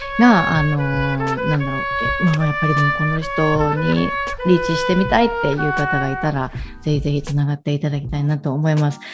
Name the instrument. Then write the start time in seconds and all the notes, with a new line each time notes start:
oboe
0.00 C#5
0.77 B4
1.18 A4
1.36 B4
1.59 C#5
2.39 D5
3.21 C#5
3.58 A4
3.75 B4
3.95 C#5
4.38 B4
5.18 A#4
5.56 F#4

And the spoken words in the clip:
があのなんだろう、えまあ、やっぱりもうこの人にリーチしてみたいっていう方がいたら、ぜひぜひつながっていただきたいなと思います。